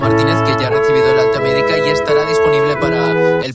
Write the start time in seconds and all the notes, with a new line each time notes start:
0.00 A2 C#4 E4 A4
0.68 A3 E4 A4 C#5
1.35 G#3 B4 E5
2.05 A3 A4 C#5
2.74 E3 G#4 B4
3.11 B3